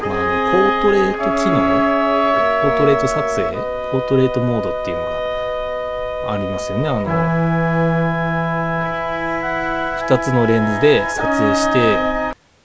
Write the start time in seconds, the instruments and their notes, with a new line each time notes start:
0.00 double bass C4, trombone G#4, oboe D#5, clarinet G#5
1.17 double bass C#4, oboe C#5, clarinet E5
2.34 double bass A#3, trombone F#4
3.52 double bass B3, oboe B4, clarinet D#5
7.04 double bass E3, trombone E4, clarinet G#5
8.83 double bass E4
9.41 clarinet F#5
9.99 clarinet G#5
10.58 double bass D#4
11.17 double bass C#4, trombone D#4, oboe D#5
11.76 double bass C4